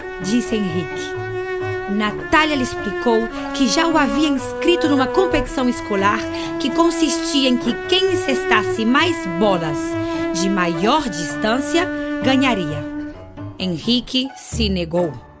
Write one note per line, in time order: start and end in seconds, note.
0.00 2.18 F#4
2.21 3.30 F4
3.30 4.37 C#4
4.37 5.46 B3
5.47 7.65 E4
7.70 8.75 F#4
8.75 10.93 E4
10.93 13.11 D4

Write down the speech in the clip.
disse Henrique. Natália lhe explicou que já o havia inscrito numa competição escolar que consistia em que quem incestasse mais bolas de maior distância ganharia. Henrique se negou.